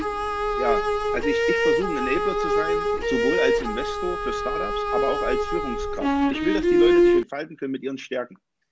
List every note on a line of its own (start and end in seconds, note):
0.00 1.20 G#4
1.22 1.81 A#4
1.81 3.01 G#4
3.01 3.61 A#4
3.64 6.01 G#4
6.01 6.31 C#4
6.34 6.62 D#4
6.62 7.22 F4